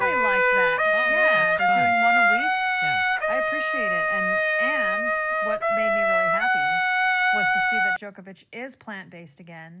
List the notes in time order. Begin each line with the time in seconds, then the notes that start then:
0.00 B4
0.77 D#5
1.59 F5
2.38 F#5
3.20 D#5
5.60 E5
6.40 F#5